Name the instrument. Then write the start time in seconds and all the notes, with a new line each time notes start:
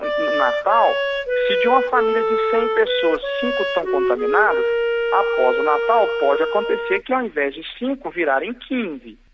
clarinet
0.00 D5
0.66 C#5
1.26 B4
1.91 A4
2.84 B4
3.21 C#5
3.83 F#4
4.15 G#4
4.46 A#4